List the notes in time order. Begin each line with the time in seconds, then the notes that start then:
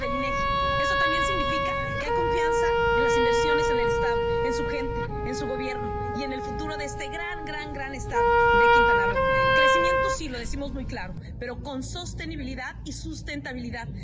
0.00 C#5
2.06 A#4
5.08 G#4
8.13 A#4
9.14 C5